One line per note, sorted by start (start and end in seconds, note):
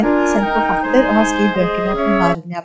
0.00 0.41 D4
0.00 0.38 F4
0.00 0.82 A#4
0.00 0.42 G#5
0.38 1.50 D#4
0.38 0.84 D#4
0.38 0.82 G5
0.82 1.92 G#3
0.82 1.94 C5
0.82 1.54 G#5
1.54 2.35 G#4
1.54 1.94 D#5
1.92 2.33 C#4
1.92 2.35 C#5
1.92 2.35 E5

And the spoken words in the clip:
en kjent forfatter og har skrevet bøkene om Narnia